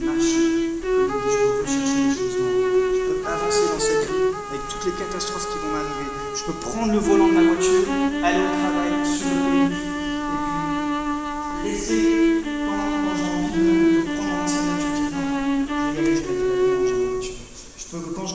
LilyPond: \new Staff \with { instrumentName = "viola" } { \time 4/4 \tempo 4 = 111 e'4. fis'8 gis'4 cis'4 | fis'2 gis'4 a'8 fis'8 | gis'1~ | gis'4 e'4 fis'8 cis'8 d'4~ |
d'4 cis'4 d'2~ | d'2 e'4 d'4~ | d'4 e'4 d'2 | cis'4 d'8 e'8 fis'2 | }